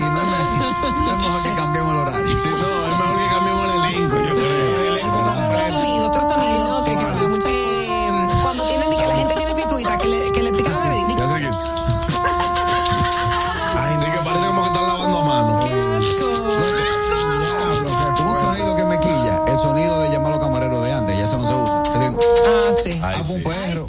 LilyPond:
\new Staff \with { instrumentName = "trombone" } { \time 4/4 \tempo 4 = 84 f'2. g'4 | f'4. g'16 gis'16 g'4 f'8 dis'8 | d'2 g'4 f'4 | dis'4.~ dis'16 f'16 g'4 f'4 |
e'4 f'2 e'4 | f'4 d'4 g'4 gis'4~ | gis'4 f'4 dis'2~ | dis'2 d'4 ais4 | }